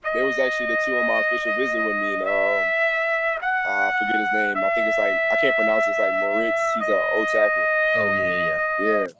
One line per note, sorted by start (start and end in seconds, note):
0.04 2.25 D#5
2.25 3.38 E5
3.41 4.54 F#5
4.54 6.80 E5
6.80 9.06 D#5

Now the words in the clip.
They was actually the two on my official visit with me and um I forget his name. I think it's like I can't pronounce it. It's like Moritz. He's a old tackle. Oh yeah, yeah, yeah. Yeah.